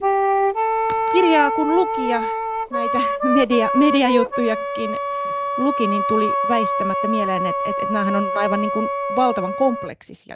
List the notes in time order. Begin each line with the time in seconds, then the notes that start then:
0.00 G4
0.53 A4
2.70 C#5
3.19 D5
3.48 C#5
4.01 B4
4.30 C#5